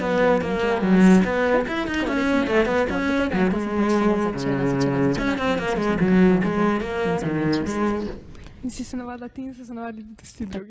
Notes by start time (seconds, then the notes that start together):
0.00 B3
0.41 A#3
0.81 F#3
1.24 B3
1.67 E4
1.87 D#4
2.07 C#4
2.46 A3
2.65 B3
2.89 C#4
3.32 F#3
3.50 G#3
4.34 C#3
5.18 C#4
5.38 C4
5.58 A#3
5.76 G#3
6.00 F#3
6.43 G#3
6.80 A#3
7.23 D#3
7.64 G#3